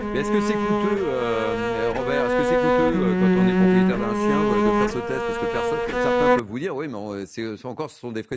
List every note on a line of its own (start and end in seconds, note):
0.00 0.97 G#3
0.97 1.95 A#3
1.96 2.93 B3
2.93 3.91 F#3
3.96 4.90 G#3
4.90 5.88 A#3
5.92 6.39 B3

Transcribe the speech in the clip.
Mais est-ce que c'est coûteux, euh, Robert, est-ce que c'est coûteux euh, quand on est propriétaire d'un chien de faire ce test? Parce que personne, certains peuvent vous dire, oui, mais c'est encore, ce sont des frais